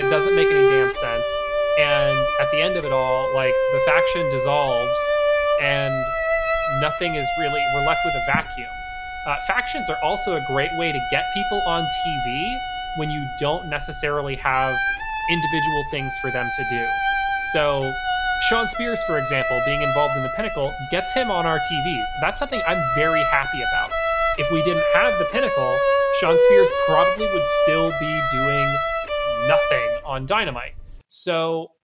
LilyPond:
\new Staff \with { instrumentName = "violin" } { \time 4/4 \tempo 4 = 64 g'4 d''2 c''4~ | c''4 d''4 e''4. f''8~ | f''4 fis''2.~ | fis''2.~ fis''8 g''8 |
a''4 g''2 fis''4 | e''2 fis''2 | e''4 fis''8 e''8 d''4 cis''4 | b'8 cis''8 d''8. e''4~ e''16 d''4 | }